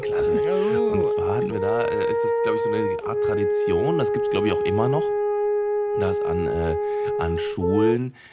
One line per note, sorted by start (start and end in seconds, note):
0.00 1.50 G#4
1.50 3.01 A#4
3.01 7.57 G#4
7.59 7.96 A4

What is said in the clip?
Klasse. Oh. Und zwar hatten wir da, äh, ist das, glaube ich, so eine Art Tradition, das gibt's glaube ich, auch immer noch dass an, äh, an Schulen,